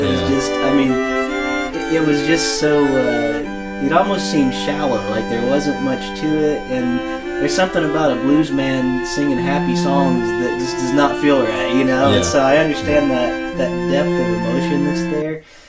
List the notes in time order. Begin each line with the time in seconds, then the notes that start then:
0.00 B3 D4 G4 D5
0.86 C4 E5
1.27 D4 F5
1.71 C#4 E4 A4 G5
2.57 D4 F#5
3.43 G3 B4 G5
6.77 C4 E4 C5
7.22 D4 F4
7.65 E4 G4
8.04 C4 E4
8.47 F4 A5
9.37 F3
10.18 F4
10.62 E4
11.00 D4 D5
11.45 C4
11.86 A#3 G5
12.70 C4 E4 C5
13.52 F3 F4 A5
14.42 E4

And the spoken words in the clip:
It was just, I mean, it, it was just so. Uh, it almost seemed shallow. Like there wasn't much to it, and there's something about a blues man singing happy songs that just does not feel right, you know. Yeah. And so I understand that that depth of emotion that's there.